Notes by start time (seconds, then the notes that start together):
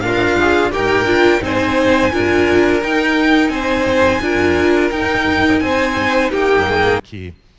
0.00 D4 F4 A#4 F5
0.39 G#4
0.71 D#4 G4 A#4 G5
1.04 D4 F4
1.41 C4 D#4 C5 G#5
2.11 D4 F4 A#4
2.82 D#4 G5
3.49 C4 C5 G#5
4.21 D4 F4 A#4
4.90 D#4 G5
5.59 C4 C5 G#5
6.30 A#3 G4 G5
6.67 G#4